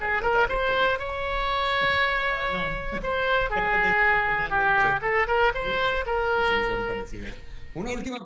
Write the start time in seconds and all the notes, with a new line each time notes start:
0.00 G#4
0.22 A#4
0.49 C5
0.99 C#5
3.03 C5
3.50 G#4
4.49 G4
5.01 A4
5.27 A#4
5.54 C5
6.06 A#4